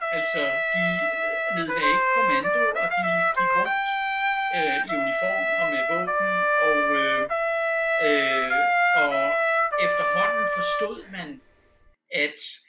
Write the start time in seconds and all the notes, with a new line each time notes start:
0.00 E5
1.67 B4
1.81 C5
2.43 D5
2.75 E5
2.90 F5
3.03 E5
3.36 C5
3.65 G5
4.88 E5
6.06 D5
7.29 E5
8.49 F5
9.10 E5
9.71 D5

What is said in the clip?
Altså, de øh, nedlagde ikke kommando, og de gik rundt øh, i uniform og med våben, og, øh, øh, og efterhånden forstod man, at